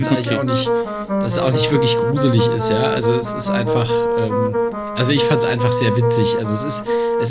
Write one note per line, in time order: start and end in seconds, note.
0.01 0.22 D#4
0.25 0.46 C#4
0.46 0.64 C4
0.64 0.84 A#3
0.84 1.05 G#3
1.07 1.29 G3
1.29 1.51 F3
1.51 1.71 D#3
1.71 2.14 A#3
2.14 2.36 C4
2.36 2.57 A#3
2.57 3.00 A3
3.01 3.23 A#3
3.23 3.44 G#3
3.44 3.64 G3
3.64 3.85 D#3
3.86 4.27 A#3
4.27 4.49 B3
4.52 4.71 A#3
4.71 5.14 G#3
5.15 5.56 A#3
5.56 5.99 B3
5.99 6.42 A#3
6.42 6.85 G#3
6.85 7.28 A#3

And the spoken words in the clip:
es okay. eigentlich auch nicht, dass es auch nicht wirklich gruselig ist, ja. Also es ist einfach, ähm, also ich fand es einfach sehr witzig. Also es ist, es